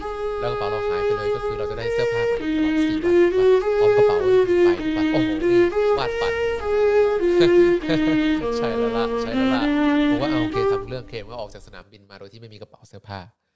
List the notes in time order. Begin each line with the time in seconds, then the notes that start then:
0.00 G#4
1.80 A#4
2.39 D#4
3.02 F4
3.31 F#4
3.61 G#4
4.19 F#4
4.46 F4
4.78 D#4
5.41 F4
5.71 G#4
6.01 A#4
6.59 G#4
7.19 F4
7.82 D#4
8.41 A#3
9.31 C4
9.60 D4
10.20 D#4
10.52 G4